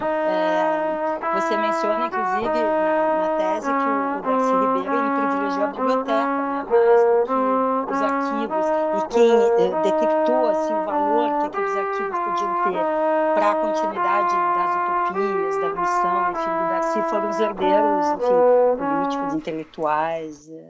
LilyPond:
\new Staff \with { instrumentName = "trombone" } { \time 4/4 \tempo 4 = 99 dis'2 e'4. fis'8 | dis'2 cis'4 c'4 | cis'4. c'8 cis'4 ais4 | c'4 cis'4 dis'4 ais4 |
dis'2 d'4 g'4 | f'4 dis'2 f'4~ | f'4 g'4 f'4 e'4~ | e'4 d'4 b4 cis'4 | }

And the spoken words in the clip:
É, você menciona, inclusive, na, na tese que o, o, Darcy Ribeiro ele privilegiou a biblioteca, né, mais do que os arquivos e quem é, detectou assim o valor que aqueles arquivos podiam ter para a continuidade das utopias, da missão, enfim, do Darcy foram os herdeiros, enfim, políticos, intelectuais